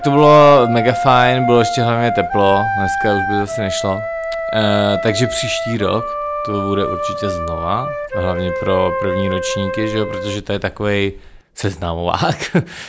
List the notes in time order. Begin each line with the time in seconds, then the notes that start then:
0.00 F5
2.29 G5
3.46 E5
5.78 D5
8.10 C5